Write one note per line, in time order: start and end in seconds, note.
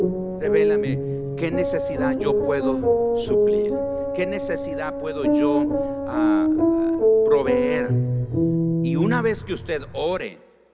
0.00 0.43 F#3
0.43 0.84 G#3
0.84 1.50 C#3
1.51 1.95 C#4
1.96 2.18 C4
2.18 2.39 G#3
2.39 2.60 C#4
2.60 2.81 C4
2.82 3.26 A#3
3.26 3.69 G#3
3.69 5.22 C#4
5.23 5.67 D4
5.69 6.13 C#4
6.13 6.56 D#4
6.58 6.99 E4
6.99 7.43 A3
7.45 7.88 B3
7.88 8.31 B2
8.33 9.20 E3